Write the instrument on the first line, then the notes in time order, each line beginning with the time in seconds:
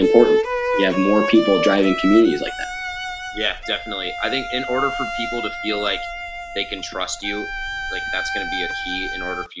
violin
0.01 A4
0.44 B4
0.90 C#5
1.33 D5
1.83 E5
2.24 F#5
3.62 F5
7.22 G5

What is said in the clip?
important. You have more people driving communities like that. Yeah, definitely. I think in order for people to feel like they can trust you, like that's going to be a key in order for